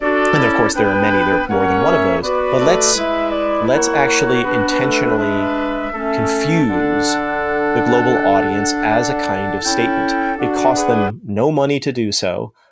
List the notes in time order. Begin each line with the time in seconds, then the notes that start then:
0.00 D4 F#4 A4 D5
0.34 C#4 E4
0.72 B3 D4 B4 G5
1.47 A#3 C#4 C#5 F#5
1.84 E5
2.21 B3 F#4 B4 D5
2.59 A3
2.93 G#3 E4 E5
3.30 D5
3.72 A#3 F#4 C#5
4.43 B3 D4 B4
4.81 A3
5.17 G#3 B4 E5
5.92 A3 C#4 A4
6.66 D3 D4 F#5
8.88 D4
9.62 C#4 E4 G5
10.36 D4 F#4 F#5
10.73 G#4 B4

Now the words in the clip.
And of course, there are many. There are more than one of those. But let's let's actually intentionally confuse the global audience as a kind of statement. It cost them no money to do so.